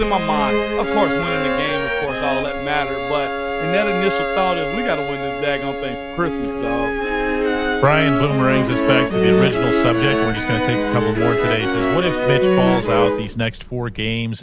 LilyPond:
<<
  \new Staff \with { instrumentName = "violin" } { \time 4/4 \tempo 4 = 145 dis''2 f''2 | g''4 gis''4 f''2~ | f''1~ | f''1 |
gis''2 fis''4 e''4 | dis''4 cis''4 dis''4 e''4 | fis''2. e''4 | fis''8 e''8 dis''4 cis''4 b'4 | }
  \new Staff \with { instrumentName = "violin" } { \time 4/4 c''2 cis''2~ | cis''4 dis''4 cis''2~ | cis''1~ | cis''2. gis'4~ |
gis'1~ | gis'8 fis'8 e'4 a'4 gis'4 | cis''4 b'4. a'8 gis'4 | fis'4. b'4 ais'8 gis'4 | }
  \new Staff \with { instrumentName = "viola" } { \time 4/4 gis'1 | ais'4 gis'2.~ | gis'1~ | gis'2. cis'4~ |
cis'4 dis'2 cis'4 | c'4 cis'4 fis'4 e'4~ | e'4 dis'2 e'8 dis'8 | cis'4 dis'8 fis'4 e'8 dis'4 | }
  \new Staff \with { instrumentName = "cello" } { \time 4/4 gis2 cis'4 c'4 | ais4 c'4 cis'2~ | cis'1~ | cis'1~ |
cis'4 c'2 cis'4 | gis4 a4 fis4 cis'4 | a4 b4 gis4 cis'8 b8 | ais4 b4 fis4 gis4 | }
>>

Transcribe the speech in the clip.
in my mind. Of course, winning the game, of course, all that mattered. But in that initial thought is, we got to win this daggone thing for Christmas, dog. Brian boomerangs us back to the original subject, and we're just going to take a couple more today. He says, What if Mitch balls out these next four games